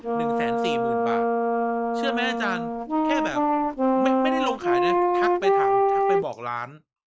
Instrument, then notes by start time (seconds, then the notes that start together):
saxophone
0.00 A#3
2.87 D#4
3.30 D4
3.74 C4
4.59 F4
5.39 G4